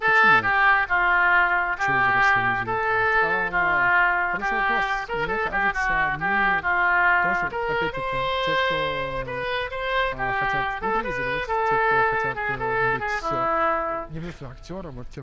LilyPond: \new Staff \with { instrumentName = "oboe" } { \time 4/4 \tempo 4 = 136 a'4 g'4 f'2 | g'2 a'2 | f'2 g'4. ais'8 | a'8 g'8 fis'4 g'4 f'4~ |
f'4 ais'4 c''2~ | c''4 b'4 c''4 g'4~ | g'8 a'8 b'4 a'2 | gis'8 a'4 gis'8 e'2 | }